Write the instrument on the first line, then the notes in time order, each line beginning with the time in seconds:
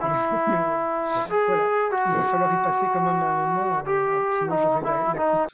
trombone
0.00 E4
1.29 G#4
1.91 F#4
3.85 G4
4.49 D#4
4.84 E4
5.16 D#4